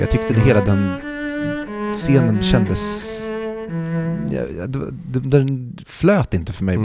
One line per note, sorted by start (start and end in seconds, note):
0.00 0.33 A3
0.36 0.67 B3
0.67 1.01 C#4
1.01 1.66 D4
1.66 1.99 G#3
2.01 2.32 E3
2.32 2.66 F#3
2.67 3.01 G#3
3.01 3.68 A3
3.68 4.35 E3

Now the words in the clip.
Jag tyckte det Mm. hela den scenen kändes... Den flöt inte för mig Mm.